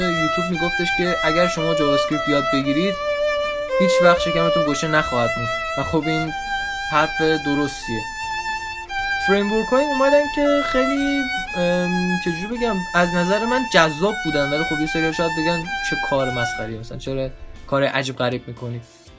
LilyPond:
\new Staff \with { instrumentName = "violin" } { \time 4/4 \tempo 4 = 115 e''4 g''4 e''4 d''4 | e''4 d''2 c''4 | d''4 e''2~ e''8 f''8 | g''2. a''4~ |
a''4 g''4 a''2 | e''4 fis''4 gis''2 | a''2. fis''4~ | fis''8 g''8 a''4 g''4 fis''4 | }